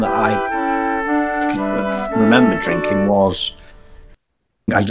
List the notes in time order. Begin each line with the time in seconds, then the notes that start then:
0.00 E4 G4 B4 G5
0.49 C#4 E4 A4
1.04 D4 F#5
1.55 G3 B4 E5
1.85 C#4
1.94 B3
2.08 A3 C#4 A4
2.60 D3 F#4 D5